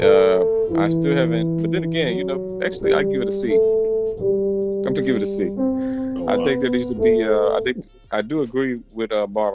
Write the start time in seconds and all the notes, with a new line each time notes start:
0.00 A3
0.69 E3
2.06 F#3
2.82 G3
3.47 A3
4.19 G3
5.56 C4
6.25 B3
6.98 A3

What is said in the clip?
uh, I still haven't. But then again, you know, actually, I give it a C. I'm gonna give it a C. Oh, I think there needs to be. Uh, I think I do agree with uh, Marv.